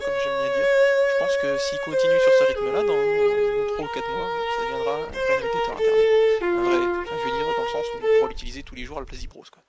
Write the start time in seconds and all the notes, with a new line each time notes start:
0.00 C#5
1.91 C5
2.54 G#4
3.82 A#4
5.13 C5
5.41 A#4
5.77 A4
6.41 F4
7.05 A#4
8.00 A4